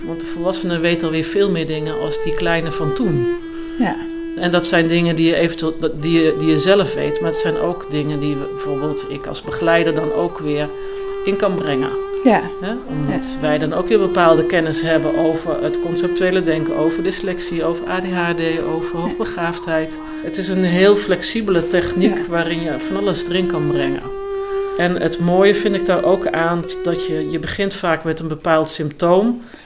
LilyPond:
\new Staff \with { instrumentName = "viola" } { \time 4/4 \tempo 4 = 70 e'2 a'4 g'8 f'8 | e'2. g'4 | a'4 g'2 a'4 | g'2. c'4 |
f'4 e'4 f'4 e'4 | f'2. dis'4~ | dis'4 f'4 dis'4 f'4 | g'4 f'2 fis'4 | }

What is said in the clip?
Want de volwassenen weten alweer veel meer dingen als die kleine van toen. Ja. En dat zijn dingen die je eventueel die je, die je zelf weet, maar het zijn ook dingen die we, bijvoorbeeld ik als begeleider dan ook weer in kan brengen. Ja. Omdat wij dan ook weer bepaalde kennis hebben over het conceptuele denken, over dyslexie, over ADHD, over hoogbegaafdheid. Het is een heel flexibele techniek Ja. waarin je van alles erin kan brengen. En het mooie vind ik daar ook aan dat je, je begint vaak met een bepaald symptoom.